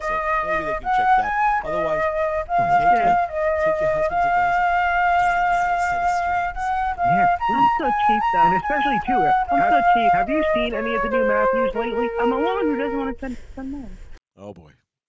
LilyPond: \new Staff \with { instrumentName = "flute" } { \time 4/4 \tempo 4 = 146 dis''2 fis''4 gis''4 | dis''2 f''2 | dis''2 f''2~ | f''1 |
fis''4 f''4 ais''4 gis''4 | ais''4 gis''4 fis''4 f''4~ | f''4 dis''4 cis''4 c''4~ | c''8 ais'2.~ ais'8 | }